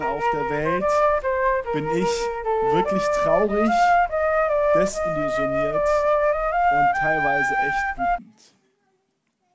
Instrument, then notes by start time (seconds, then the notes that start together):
flute
0.00 A#4
0.64 C5
0.80 D5
1.22 C5
1.64 A#4
2.44 A4
2.84 D5
3.47 D#5
3.67 F5
4.09 D#5
4.48 D5
4.92 D#5
5.73 D5
6.32 D#5
6.52 F5
6.92 G5
7.97 F5